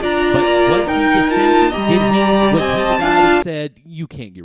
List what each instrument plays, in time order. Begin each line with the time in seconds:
0.00 cello D4, viola F4, violin D5 A#5
0.44 cello A#3
0.86 viola D#4, cello D#4, violin A#4 G5
1.29 viola F4, violin A5
1.69 viola G4, violin D#5 A#5
1.75 cello G3
2.13 violin D5
2.55 cello C4, violin D#5 G#5
2.79 violin A5
2.99 cello D4, viola F4, violin F5